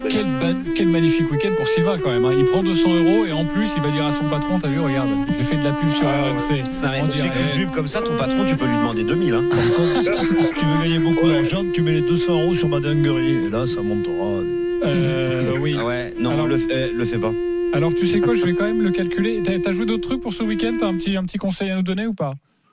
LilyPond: \new Staff \with { instrumentName = "viola" } { \time 4/4 \tempo 4 = 91 c'4 e'4 a'4 fis'4 | e'4 d'2 cis'4 | d'2 c'2 | ais8 c'8 d'8 f'2 e'8 |
d'8 e'4 f'2 e'8~ | e'8 f'2.~ f'8~ | f'8 e'4 f'2~ f'8~ | f'2. e'4 | }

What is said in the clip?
Quel, magnifique week-end pour Sylvain quand même. hein. Il prend 200 euros et en plus, il va dire à son patron, t'as vu, regarde, j'ai fait de la pub sur Ah, RMC. Non, mais On dirait- qu'une pub comme ça, ton patron, tu peux lui demander 2000. Hein. Par contre, si tu veux gagner beaucoup Ouais. d'argent, tu mets les 200 euros sur ma dinguerie. Et là, ça montera. des- Euh, oui. Ah ouais, non, Alors- le, euh, le fais pas. Alors tu sais quoi, je vais quand même le calculer. T'as t'as joué d'autres trucs pour ce week-end? T'as un petit, un petit conseil à nous donner ou pas?